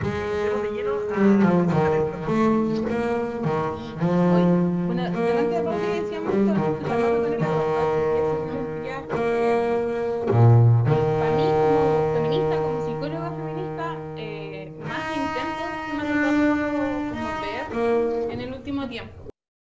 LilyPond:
\new Staff \with { instrumentName = "double bass" } { \time 4/4 \tempo 4 = 105 gis2 g8 f8 dis4 | a4 ais4 dis4 f4~ | f4 ais4 gis4 g8 dis8 | ais4 dis2. |
ais2 ais,4 dis4~ | dis1~ | dis2 dis'2 | d'2 dis'4 ais4 | }